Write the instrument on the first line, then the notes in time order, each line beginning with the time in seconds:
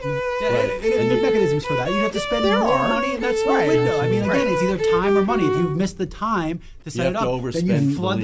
violin
0.00 B4
0.82 A4
1.63 B4
1.85 C#5
2.14 D5
2.64 C#5
3.20 A4
4.22 B4
4.78 A4
5.02 G4
5.28 F#4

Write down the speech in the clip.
Yeah, Right. and, and, and And there are mechanisms for that. You'd have to spend more are. money in that small Right. window. I mean, again, Right. it's either time or money. If you've missed the time to set have it to up, then you flood the